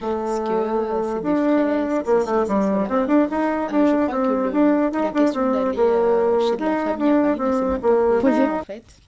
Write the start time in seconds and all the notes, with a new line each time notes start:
0.00 A3
1.22 D4
2.05 A#3
2.25 A3
2.47 G3
2.88 C4
3.07 D4
3.30 D#4
3.70 D4
4.10 C4
4.52 D4
4.92 D#4
5.13 D4
5.33 C4
5.76 A#3
6.58 D#4
6.98 D4
7.37 C4
7.81 A#3
8.24 D#4